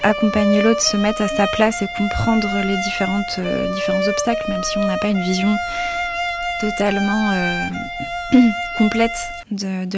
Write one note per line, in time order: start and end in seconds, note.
0.00 0.82 D5
0.82 1.68 D#5
1.70 3.41 F5
3.43 4.29 D5
4.29 5.14 D#5
5.14 6.85 F5
6.85 7.70 G5
7.73 9.43 F5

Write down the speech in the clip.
accompagner l'autre, se mettre à sa place et comprendre les différentes, différents obstacles, même si on n'a pas une vision totalement complète de,